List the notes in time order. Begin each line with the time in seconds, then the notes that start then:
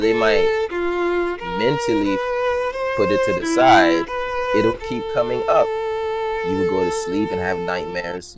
0.01 A4
0.70 F4
1.38 A#4
2.05 B4
2.73 C5
3.41 E4
4.07 B4
4.80 A4